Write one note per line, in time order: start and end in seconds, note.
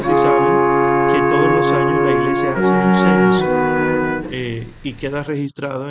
0.00 2.54 C#3
0.00 2.54 F4
0.00 2.55 G#4
0.00 2.55 C#5
2.55 3.37 F#3
2.55 3.40 C#4
2.55 4.24 F#4
2.55 3.39 A#4
3.37 4.22 D#3
3.37 4.27 B3
3.37 4.24 B4